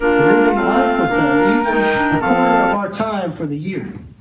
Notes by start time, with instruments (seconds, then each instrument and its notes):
0.00 bassoon A#3, clarinet D4 A#4, flute F4
0.54 bassoon A3, clarinet C4 F5
1.09 bassoon A#3, clarinet D4, flute A#4
1.63 bassoon D#3, clarinet D#4 G5
1.95 clarinet D4
2.20 bassoon F3, clarinet C4 F5, flute A4